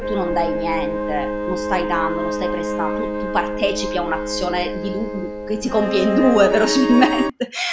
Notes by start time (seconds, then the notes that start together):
0.00 G#3 D#4 C5 G#5
5.68 C4 G#4 D#5
6.49 D#4 C#5 A#5
7.13 G4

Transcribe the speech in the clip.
Tu non dai niente, non stai dando, non stai prestando, tu, tu partecipi a un'azione du- che si compie in due, verosimilmente.